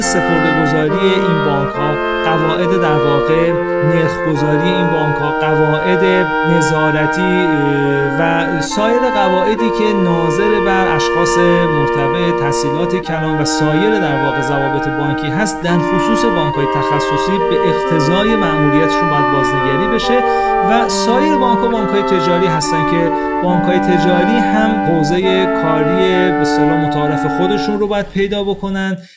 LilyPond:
<<
  \new Staff \with { instrumentName = "flute" } { \time 4/4 \tempo 4 = 69 f''4 dis''2 d''4 | c''4 gis''4 g''2~ | g''2 a''4 ais''4~ | ais''2. g''4~ |
g''2 ais''2~ | ais''4 a''2 g''4 | ais''4 a''2 g''4~ | g''4 e''4 fis''2 | }
  \new Staff \with { instrumentName = "oboe" } { \time 4/4 a'4 ais'4 c''4 ais'4 | a'4 ais'2.~ | ais'2 c''4 d''4~ | d''2. ais'4~ |
ais'2 d''4 c''4 | d''1~ | d''8 ais'8 e''4 d''8 a'8 b'4~ | b'4 a'2. | }
  \new Staff \with { instrumentName = "clarinet" } { \time 4/4 c'4 g'4 f'2~ | f'2 dis'2~ | dis'2. f'4~ | f'2. dis'4~ |
dis'2 f'4 g'4~ | g'2 fis'4 g'4~ | g'2 fis'4 d'4~ | d'4 cis'4 d'4 cis'4 | }
  \new Staff \with { instrumentName = "bassoon" } { \time 4/4 f4 g4 a4 ais4 | f4 d4 dis2 | dis'4 cis'4 c'4 ais4~ | ais2. dis'4~ |
dis'2 d'4 dis'4 | ais8 c'8 d'4. c'8 b16 ais16 a8 | g4 c'4 d'4 g4~ | g4 a4 d2 | }
>>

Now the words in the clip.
سپرده گذاری این بانک ها قواعد در واقع نرخگذاری این بانک ها قواعد نظارتی و سایر قواعدی که ناظر بر اشخاص مرتبط تحصیلات کلان و سایر در واقع ضوابط بانکی هست در خصوص بانک های تخصصی به اقتضای مأموریتشون باید بازنگری بشه و سایر بانک ها تجاری هستن که بانک های تجاری هم حوزه کاری به صلاح متعارف خودشون رو باید پیدا بکنن